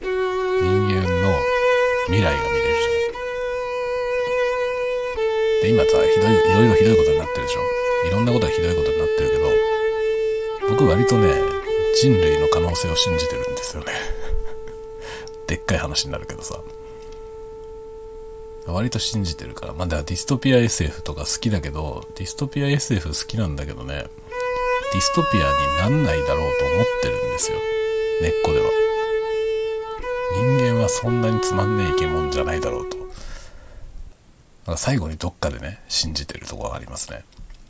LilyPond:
\new Staff \with { instrumentName = "violin" } { \time 4/4 \tempo 4 = 58 fis'4 b'4 ais'4 b'4~ | b'4 a'2 b'4 | a'2~ a'16 g'4 a'8.~ | a'16 b'4 a'2~ a'8.~ |
a'1~ | a'2.~ a'8 b'8 | cis''4 b'4. a'4.~ | a'4 b'4 fis'2 | }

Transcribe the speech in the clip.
人間の未来が見れるじゃない。で、今さ、ひどい、いろいろひどいことになってるでしょ。いろんなことがひどいことになってるけど、僕割とね、人類の可能性を信じてるんですよね。でっかい話になるけどさ。割と信じてるから。まあ、だからディストピア SF とか好きだけど、ディストピア SF 好きなんだけどね、ディストピアになんないだろうと思ってるんですよ。根っこでは。人間はそんなにつまんねえ生き物じゃないだろうと。だから最後にどっかでね、信じてるとこがありますね。